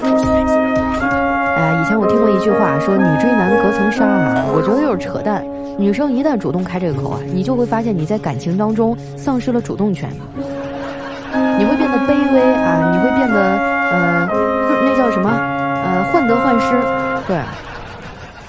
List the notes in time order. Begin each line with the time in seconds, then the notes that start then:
0.00 C4 D#4 G#4 D#5
0.98 C#4 F5
1.99 G#3 C4 D#5
2.47 A#3 C#4
2.93 C4 D#4 G#5
3.47 A#3 C#4
3.95 C4 D#4 F#5
4.44 G#3 C4 F5
4.92 C#4
6.92 C#3
10.35 C#4
11.29 C4 D#4 G#5
11.83 C#4
12.33 D#4
12.80 F#5
13.29 C#4 F5
14.27 G#3 C4 D#5
15.26 C#3 C#4 F5
16.26 C4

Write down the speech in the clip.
哎呀，以前我听过一句话，说女追男隔层纱啊，我觉得就是扯淡。女生一旦主动开这个口啊，你就会发现你在感情当中丧失了主动权，你会变得卑微啊，你会变得呃，那叫什么呃，患得患失。对，